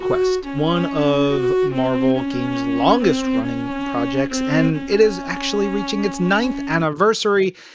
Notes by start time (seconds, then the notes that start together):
0.00 F#4
0.42 C#4
1.30 F#4
1.71 C4
2.14 C#4
3.00 C4
3.43 C#4
4.30 C4
4.73 C#4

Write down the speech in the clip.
Quest, one of Marvel Games' longest running projects, and it is actually reaching its ninth anniversary